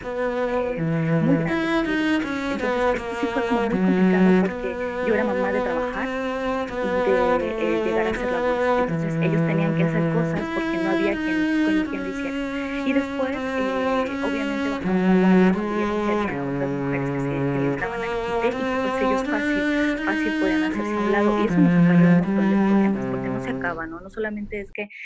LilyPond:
\new Staff \with { instrumentName = "cello" } { \time 4/4 \tempo 4 = 81 b4 e4 e'8 dis'8 cis'8 b8 | ais4 fis4 b2 | c'4 b4 a4 b4 | e2 e'4 dis'4 |
cis'2 c'4 cis'4 | fis4 gis4 cis2 | ais4 c'4 d'4 dis'4 | gis4 f4 g4 c4 | }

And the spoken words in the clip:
eh, muy grandes ellos. Entonces, esto sí fue como muy complicado porque yo era mamá de trabajar, y de eh, llegar a hacer labores. Entonces ellos tenían que hacer cosas porque no había quien, quien lo hiciera. Y después, eh, obviamente, bajaron la guardia cuando vieron que había otras mujeres que, se, que le entraban al quite y que pues ellos fácil, fácil podían hacerse a un lado. Y eso nos acarreó un montón de problemas porque no se acaba, ¿no? No solamente es que